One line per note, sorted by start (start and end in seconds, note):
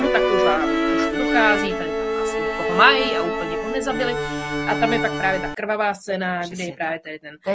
0.00 0.58 B3
0.00 0.55 F#4
0.00 0.56 B4
0.00 0.58 D5
0.55 1.11 C#4
0.55 1.10 E4
0.55 5.55 A4
0.55 1.12 E5
1.11 1.66 D4
1.11 1.69 D4
1.11 1.68 F#5
1.69 3.90 A3
1.69 3.91 C#4
1.69 3.89 E5
3.89 5.55 D3
3.89 5.55 D4
3.89 5.55 F#5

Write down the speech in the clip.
no tak to už vám trošku dochází, tady tam asi někoho mají a úplně ho nezabili. A tam je pak právě ta krvavá scéna, Přesně, kdy právě tady ten...